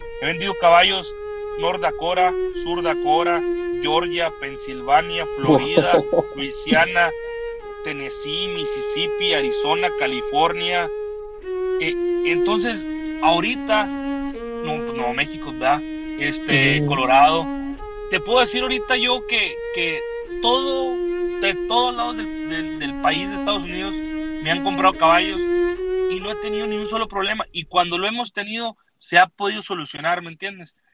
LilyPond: \new Staff \with { instrumentName = "viola" } { \time 4/4 \tempo 4 = 71 ais'4 gis'4. fis'8 f'4~ | f'4 gis'2. | ais'4 gis'2.~ | gis'4. fis'8 f'4 dis'4 |
cis'4 ais4 dis'2 | cis'4 gis'2 ais'4 | f'2 dis'4 cis'4 | dis'4 cis'8 dis'8 f'8 fis'8 gis'4 | }